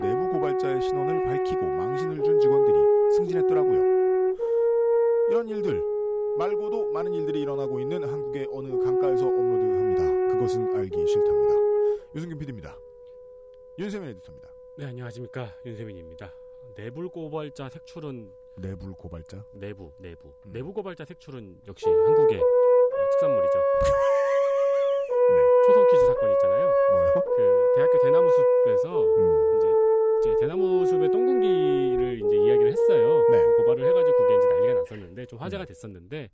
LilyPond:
\new Staff \with { instrumentName = "horn" } { \time 4/4 \tempo 4 = 55 fis'2 gis'4 fis'4 | ais'4 gis'2. | fis'2 gis'4 b'4~ | b'1~ |
b'1 | a'8 b'8 cis''2 b'4 | cis''4 b'4. a'4. | fis'4. gis'8 ais'4 b'4 | }